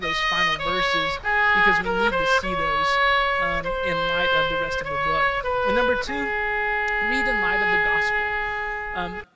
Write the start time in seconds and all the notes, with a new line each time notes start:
0.01 D#5
0.58 C#5
1.23 G#4
1.85 A#4
2.10 C5
2.42 C#5
3.64 C5
4.84 C#5
5.43 B4
6.07 G#4